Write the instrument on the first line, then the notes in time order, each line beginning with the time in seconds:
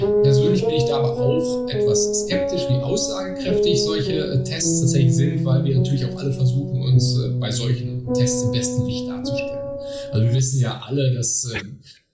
tuba
0.00 G#3
0.60 A#3
1.15 B3
1.72 G#3
2.31 C#4
3.47 G#3
4.04 F#3
4.62 E3
5.75 F#3
6.93 B2
8.07 B3
9.23 C#4